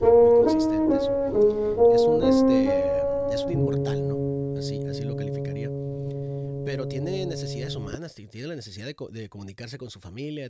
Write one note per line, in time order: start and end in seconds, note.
0.01 0.45 A#3
0.45 0.88 D#4
0.88 1.32 C#4
1.33 1.77 G#3
1.77 2.21 A#3
2.21 2.64 C4
2.64 3.52 C#4
3.52 7.93 C#3